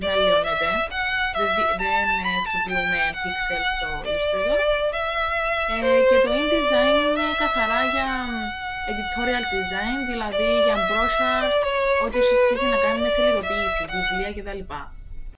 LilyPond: \new Staff \with { instrumentName = "violin" } { \time 4/4 \tempo 4 = 134 d''4 e''4 fis''4 e''4 | a''4 b''8 a''8 g''4 fis''4~ | fis''4 d''2 e''4~ | e''4 c''4 d''2 |
e''2 fis''2~ | fis''2. d''4 | e''4. d''8 cis''4 b'4 | cis''4 d''4 e''4 fis''4 | }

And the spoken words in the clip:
να λιώνεται. Δεν, δι- δεν ε, χρησιμοποιούμε pixels στο Illustrator. Ε, και το InDesign είναι καθαρά για μ, editorial design, δηλαδή για brochures, ό,τι έχει σχέση να κάνει με σελιδοποίηση, βιβλία κτλ.